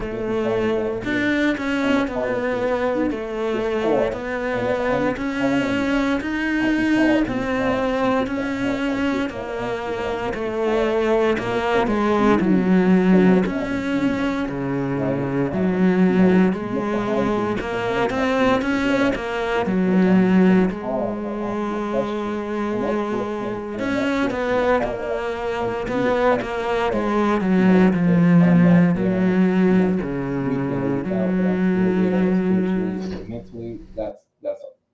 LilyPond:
\new Staff \with { instrumentName = "cello" } { \time 4/4 \tempo 4 = 58 a4 d'8 cis'8 b4 a4 | b4 cis'4 dis'4 c'4 | cis'4 ais4 a4 ais8 gis8 | fis4 cis'4 cis4 fis4 |
gis4 ais8 c'8 cis'8 ais8 fis4 | gis2. cis'8 b8 | ais4 b8 ais8 gis8 fis8 f4 | fis4 cis4 fis2 | }